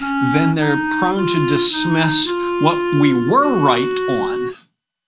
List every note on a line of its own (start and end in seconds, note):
0.00 0.54 C#4
0.58 1.14 D#4
1.14 1.70 F4
1.70 2.24 D#4
2.24 3.38 F4
3.39 4.52 F#4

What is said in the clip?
then they're prone to dismiss what we were right on